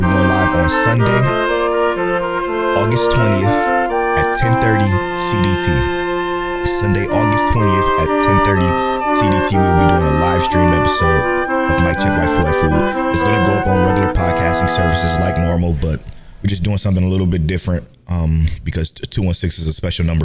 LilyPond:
<<
  \new Staff \with { instrumentName = "flute" } { \time 4/4 \tempo 4 = 123 c''2 dis''4 d''4 | c''2 d''8 e''8 f''4 | g''2 a''2~ | a''2~ a''8 ais''4 c'''8~ |
c'''8 ais''4 a''2 g''8~ | g''8 a''2 g''4.~ | g''2. fis''4~ | fis''4 e''2. | }
  \new Staff \with { instrumentName = "oboe" } { \time 4/4 g'4. a'8 ais'8 c''4 ais'8 | a'8 ais'8 c''4 ais'4 a'4 | d''4 c''2.~ | c''2~ c''8 d''4 c''8~ |
c''8 d''4 dis''4 d''8 c''8 ais'8~ | ais'8 dis''4 d''2 c''8~ | c''8 b'8 c''8 d''8 b'8 c''4. | b'8 a'8 gis'2. | }
  \new Staff \with { instrumentName = "clarinet" } { \time 4/4 dis'2 g'8 f'4.~ | f'1~ | f'4 e'4 f'2~ | f'2.~ f'8 g'8~ |
g'2~ g'8 fis'4 g'8~ | g'4. fis'4 g'8 f'8 e'8~ | e'8 d'4 g'8 f'8 e'4. | dis'4 b2. | }
  \new Staff \with { instrumentName = "bassoon" } { \time 4/4 c4 c'4 g8 a8 ais4 | f4 a4 ais8 c'8 d'8 c'8 | ais4 c'4 f2~ | f4. f'4 d'4 dis'8~ |
dis'8 d'4 c'4 d'4 dis'8 | d'8 c'4 d'4 b4 c'8~ | c'8 g8 a8 b8 g8 c'8 b8 fis8 | b4 e2. | }
>>